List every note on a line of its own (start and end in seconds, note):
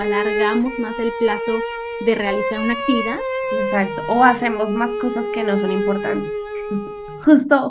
0.00 0.61 G#4
0.65 2.22 A#4
2.23 2.53 C5
2.53 3.16 C#5
3.17 3.80 C5
3.81 4.39 A#4
4.39 7.23 G#4